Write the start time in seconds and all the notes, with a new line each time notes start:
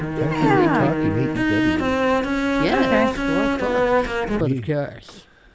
0.00 D#3
1.35 D#4
1.79 C4
2.24 C#4
2.70 C4
3.16 C#4
3.59 B3
4.05 A#3
4.28 G#3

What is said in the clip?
Time for Yeah. the talk in AEW. Yes, well, of course, but We- of course,